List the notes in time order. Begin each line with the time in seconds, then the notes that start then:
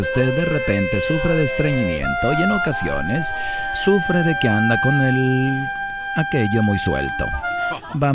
0.01 C5
2.01 F5
2.69 G5
7.41 F5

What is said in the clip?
usted de repente sufre de estreñimiento y en ocasiones sufre de que anda con el aquello muy suelto. Va